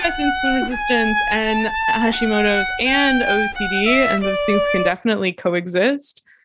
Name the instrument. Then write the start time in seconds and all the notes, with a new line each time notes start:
violin
0.00 F#5
0.71 G#5
1.41 A5
2.12 F#5
2.84 G5
3.55 F#5
3.85 E5
4.21 D5